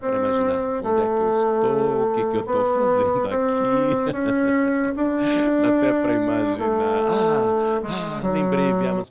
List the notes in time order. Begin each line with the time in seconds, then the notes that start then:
0.01 C4
0.83 A3
2.46 B3
3.30 C4
4.11 C#4
4.96 D4
6.58 A3
7.82 G#3
8.22 F#3